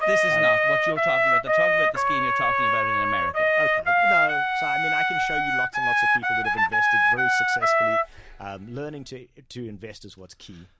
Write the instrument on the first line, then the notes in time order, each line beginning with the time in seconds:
trumpet
0.00 D#5
0.95 E5
1.46 D#5
1.95 C#5
3.34 D#5
3.85 F5
4.28 F#5
5.72 G#5
6.21 F#5
6.44 G#5
6.56 A5
6.71 G#5
7.16 F#5
7.60 E5